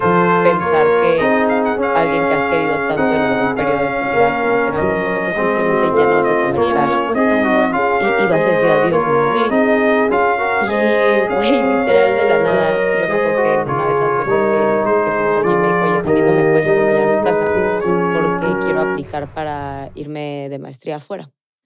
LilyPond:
<<
  \new Staff \with { instrumentName = "trumpet" } { \time 4/4 \tempo 4 = 101 c''4 cis''4 dis''8 f''16 fis''16 f''4~ | f''4 fis''4 f''2 | dis''2 f''8 dis''8 cis''4 | dis''4 f''4 dis''4 cis''4 |
dis''4 f''4 dis''4 f''4~ | f''4 dis''2 cis''4~ | cis''4 c''4 d''4 dis''4~ | dis''4 b'4 cis''4 ais'4 | }
  \new Staff \with { instrumentName = "horn" } { \time 4/4 a'4 ais'4 gis'2~ | gis'2. ais'4~ | ais'4 gis'8 fis'8 f'2 | dis'4 gis'8 ais'8 c''4 ais'4 |
gis'4. ais'8 c''4 cis''4~ | cis''2 c''4 gis'4 | ais'4 gis'2 g'4 | ais'4 gis'2 fis'4 | }
  \new Staff \with { instrumentName = "trombone" } { \time 4/4 f'2 dis'4 cis'4~ | cis'4 dis'4 cis'2~ | cis'4 c'2 ais16 cis'8. | gis'8 fis'8 f'8 g'8 gis'8 fis'8 f'4 |
dis'4 f'8 fis'8 gis'2 | ais'2 gis'8 fis'8 f'4 | dis'2 f'4 ais4 | dis'2 cis'2 | }
  \new Staff \with { instrumentName = "tuba" } { \time 4/4 f4 ais4 c'4 cis'4~ | cis'4 c'4 cis'4 ais4 | fis4 gis4 a4 ais4 | c'4 cis'4 gis4 ais4 |
c'4 cis'4 gis4 cis'8 c'8 | ais8 gis8 fis4 gis4 cis4 | g4 gis4 f4 dis4 | g4 gis8 fis8 f4 fis4 | }
>>